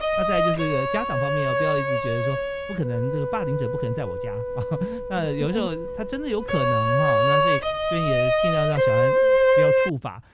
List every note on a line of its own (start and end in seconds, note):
0.00 0.57 D#5
0.58 2.81 C#5
2.81 6.48 B4
6.48 7.61 C#5
7.62 8.75 D#5
8.76 9.90 C5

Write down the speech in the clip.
那再就是家长方面啊，不要一直觉得说不可能，这个霸凌者不可能在我家 啊。那有时候他真的有可能哈。那所以这边也尽量让小孩不要触法。